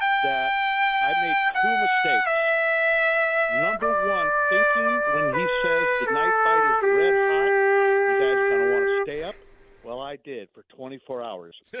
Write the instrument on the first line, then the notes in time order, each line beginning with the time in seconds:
trumpet
0.00 G5
1.54 F#5
2.26 E5
3.81 D5
5.32 B4
6.06 A4
6.81 G4